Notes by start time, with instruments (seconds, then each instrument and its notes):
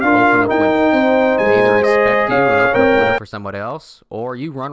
0.00 tuba D4, trombone F4, horn A#4, trumpet F5
0.46 trombone D#4, tuba D#4, trumpet G5
0.92 tuba C4, horn C5
1.37 tuba G#3, trumpet G#5
1.82 trombone G#4, trumpet D#5
2.28 tuba C#4, horn C#5, trumpet F5
2.73 tuba C4, trombone A#4, trumpet G5
3.00 tuba A#3